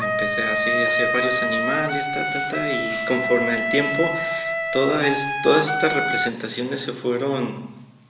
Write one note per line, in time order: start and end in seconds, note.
0.00 1.88 D#5
1.88 2.51 F#5
2.52 5.01 E5
5.01 5.64 G#5
5.66 6.29 F#5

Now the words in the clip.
Empecé así a hacer varios animales, ta, ta, ta, y conforme al tiempo, toda es, todas estas representaciones se fueron,